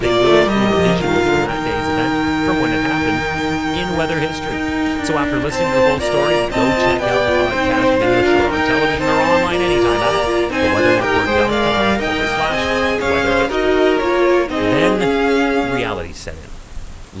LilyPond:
<<
  \new Staff \with { instrumentName = "violin" } { \time 4/4 \tempo 4 = 120 d''4 dis''4 f''4 g''4~ | g''1~ | g''2. a''4 | ais''4 a''4 g''2 |
f''4 g''4 a''4 ais''4~ | ais''4 gis''4 g''4 f''4 | g''4 gis''4 f''4 dis''4 | cis''4 dis''4 f''2 | }
  \new Staff \with { instrumentName = "violin" } { \time 4/4 ais'1~ | ais'1~ | ais'2. c''4 | d''4 dis''4 d''4 c''4~ |
c''8 ais'4. c''4 d''4~ | d''4 c''4 ais'8 c''8 d''4 | dis''2 cis''8 c''8 ais'4~ | ais'4 gis'2. | }
  \new Staff \with { instrumentName = "viola" } { \time 4/4 f'4 g'4 f'4 dis'4~ | dis'1~ | dis'1 | f'4 c'8 f'8 g'8 f'8 dis'4 |
f'4 dis'2 f'4 | g'8 f'8 dis'8 f'8 g'8 gis'8 ais'4~ | ais'4 gis'2 fis'4 | f'4 dis'4 cis'2 | }
  \new Staff \with { instrumentName = "cello" } { \time 4/4 ais8 a8 g8 f8 dis8 d8 dis4~ | dis1~ | dis4 dis'4 d'4 c'4 | ais4 c'4 b4 c'4 |
d'4 dis'4 c'4 ais4~ | ais4 c'8 d'8 dis'8 gis4 g8 | dis'8 ais8 c'4 cis'4 dis'4 | ais4 c'4 cis'2 | }
>>